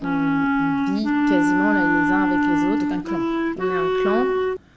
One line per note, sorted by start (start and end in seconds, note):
0.00 1.02 C#4
1.02 3.04 D4
3.04 3.55 E4
3.57 4.57 F#4